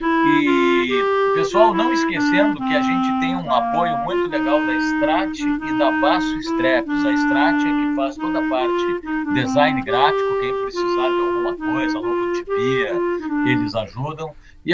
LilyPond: \new Staff \with { instrumentName = "clarinet" } { \time 4/4 \tempo 4 = 140 e'4 f'4 g'4. f'8 | e'4 d'4 c'2 | ais4. f'8 dis'2~ | dis'8 d'8 dis'2 e'4 |
d'2. dis'4 | f'4 dis'8 d'8 c'4 g'4~ | g'4 f'2 dis'4 | f'4 g'4 f'8. dis'16 d'4 | }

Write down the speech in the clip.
E, pessoal, não esquecendo que a gente tem um apoio muito legal da Strat e da Basso Straps. A Strat é que faz toda a parte design gráfico, quem precisar de alguma coisa, logotipia, eles ajudam. E